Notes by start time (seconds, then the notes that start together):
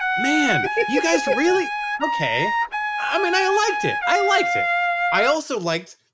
0.00 F#5
0.65 G#5
2.00 A#5
2.71 G#5
4.01 F5